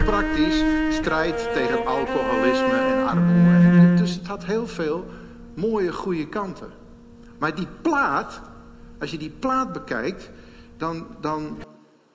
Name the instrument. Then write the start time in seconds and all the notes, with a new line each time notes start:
cello
0.00 D#4
1.05 A#3
2.07 C4
3.11 F3
4.14 A#3